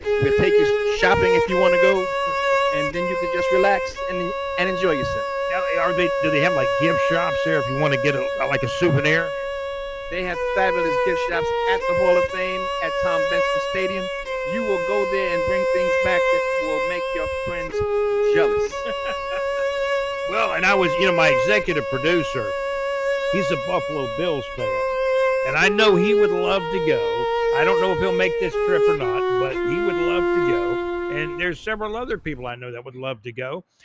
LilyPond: \new Staff \with { instrumentName = "violin" } { \time 4/4 \tempo 4 = 61 gis'4 ais'8 c''8 cis''4 c''4 | cis''1~ | cis''2~ cis''8 b'4 ais'8 | c''8 cis''2 c''4.~ |
c''2 gis'4 cis''4~ | cis''4 c''4 cis''2~ | cis''4 c''4 gis'4 ais'4~ | ais'4 gis'8 fis'8 f'2 | }